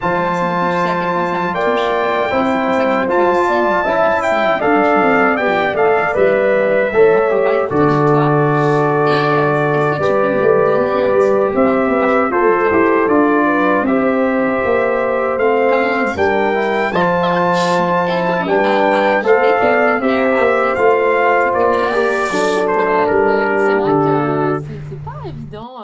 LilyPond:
<<
  \new Staff \with { instrumentName = "trumpet" } { \time 4/4 \tempo 4 = 78 a''2 g''2 | a''4. g''8 f''4 g''8 f''8 | e''2 d''2~ | d''2. e''4 |
c''4 d''4 e''2 | f''4 g''4 a''2 | g''4 f''4 e''4 f''4 | d''4. c''8 ais'4 a'4 | }
  \new Staff \with { instrumentName = "horn" } { \time 4/4 c''2 d''4 c''4~ | c''8 d''8 e''4 d''2~ | d''4 cis''4 a'2~ | a'4 b'2 c''8 b'8 |
a'4. b'8 c''2~ | c''4 ais'4 c''2 | b'4 c''8 d''8 c''2~ | c''8 ais'8 a'4. g'4 fis'8 | }
  \new Staff \with { instrumentName = "trombone" } { \time 4/4 f'2. e'4 | f'4 e'4 a'4 g'8 a'8 | b'4 a'8 g'8 fis'2~ | fis'4 g'2. |
a'8 g'8 f'4 g'2 | c'4 d'8 e'8 f'4. e'8 | d'4 a'4 g'4 f'4~ | f'8 g'8 d'2. | }
  \new Staff \with { instrumentName = "tuba" } { \time 4/4 f2 ais4 c'4 | f'4 cis'4 d'8 c'8 b8 a8 | g4 a4 d2~ | d4 g8 a8 b8 g8 c'4 |
f'8 e'8 d'4 c'4 ais4 | a4 g4 f2 | g4 a8 b8 c'8 ais8 a4 | ais4 fis4 g4 d4 | }
>>